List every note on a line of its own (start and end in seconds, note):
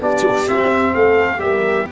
0.00 0.47 B3
0.00 0.46 D4
0.00 0.93 G4
0.00 0.48 D5
0.46 1.38 C4
0.46 0.93 C4
0.46 0.94 E5
0.94 1.39 A3
0.94 1.41 A4
0.94 1.40 F5
1.38 1.85 G3
1.38 1.84 G4
1.38 1.86 A#4
1.38 1.86 E5